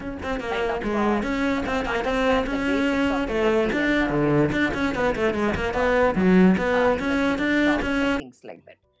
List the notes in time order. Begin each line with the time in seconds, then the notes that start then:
0.00 C#4
0.22 C4
0.40 A#3
0.83 G#3
1.22 C#4
1.66 C4
1.85 A#3
2.04 C4
2.46 C#4
3.28 A3
3.72 D4
4.09 D3
4.51 D4
4.74 C#4
4.94 B3
5.15 A3
5.34 G#3
5.55 A#3
5.73 B3
6.15 F#3
6.57 B3
6.99 C#4
7.38 D4
7.82 C#4